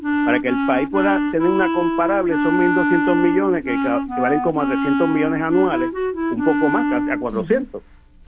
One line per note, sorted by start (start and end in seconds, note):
0.00 0.42 D4
0.42 0.88 C#4
0.90 1.35 D4
1.36 2.26 E4
2.26 3.62 D4
3.62 4.06 C#4
4.06 4.51 B3
4.54 5.44 C#4
5.46 5.69 D4
5.69 5.91 E4
5.92 6.13 F#4
6.13 6.35 E4
6.35 7.26 D4